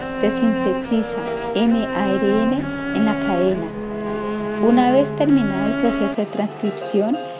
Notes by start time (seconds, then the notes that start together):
0.00 C4
0.84 A#3
1.70 C4
2.61 C#4
3.53 G#3
5.29 C#4